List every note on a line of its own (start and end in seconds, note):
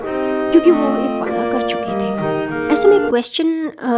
0.00 0.64 C4
0.00 0.63 D#4
0.00 0.62 G4
0.00 1.24 D#5
0.63 1.26 A3
0.63 1.25 C4
0.63 1.87 F4
1.24 2.17 A#3
1.24 1.88 A#3
1.24 1.86 D5
1.86 2.19 G3
1.86 2.18 A#4
1.86 2.48 D#5
2.17 2.49 D#3
2.17 2.79 D#4
2.17 2.49 G4
2.49 3.11 A#3
2.49 3.11 G#4
2.49 3.11 F5
2.80 3.11 D4